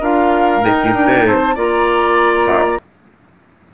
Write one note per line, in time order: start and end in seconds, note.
0.00 0.62 D4
0.00 0.61 F4
0.00 1.24 A#4
0.00 0.64 F5
0.61 1.54 D#4
0.61 0.93 D#4
0.61 1.25 G5
0.93 1.24 D4
1.26 1.56 C4
1.26 1.54 C5
1.26 1.57 A5
1.54 2.79 A#3
1.54 2.79 F4
1.54 2.78 D5
1.54 2.79 A#5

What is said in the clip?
decirte, o sea,